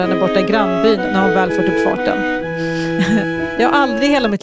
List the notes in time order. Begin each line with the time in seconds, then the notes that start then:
0.00 C4 E4 G#4 D#5
0.23 D#4
0.49 C#4 E5
0.95 B3 D#4 B4 F#5
1.21 A3
1.45 G#3 E4 G#5
1.69 A3
1.92 B3 D#4 F#5
2.39 E3 E4 G#5
3.38 E4
3.85 C#4 C#5